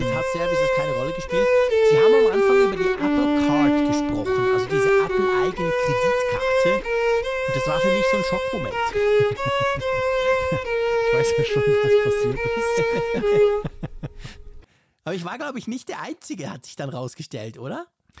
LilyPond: \new Staff \with { instrumentName = "violin" } { \time 4/4 \tempo 4 = 141 c''2. b'4 | a'4. g'4 fis'8 d'4~ | d'2 fis'4 g'4 | fis'4 b'2 c''4 |
ais'4 c''2.~ | c''8 ais'8 gis'4 cis''4 c''4~ | c''4 ais'2 gis'4~ | gis'4 ais'2 gis'4 | }